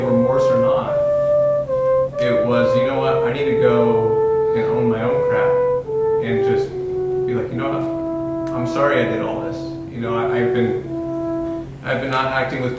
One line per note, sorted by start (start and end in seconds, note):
0.00 0.83 C5
0.85 1.67 D5
1.67 2.09 C5
2.12 2.50 D5
2.50 2.92 C5
2.92 3.33 A#4
3.33 5.00 A4
5.00 5.83 B4
5.84 6.25 A4
6.25 6.67 G4
6.70 7.51 F#4
7.51 10.01 E4
10.01 10.84 F#4
10.84 11.67 E4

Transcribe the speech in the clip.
remorse or not, it was, you know what, I need to go and own my own crap and just be like, you know what, I'm sorry I did all this. You know, I, I've been, I've been not acting with